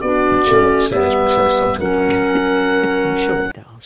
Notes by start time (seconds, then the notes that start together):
0.00 B3 D4 F#4 D5
0.46 A3 C#4
0.90 G3 B3 B4 E5
1.78 F#3 C#4 A#4 F#5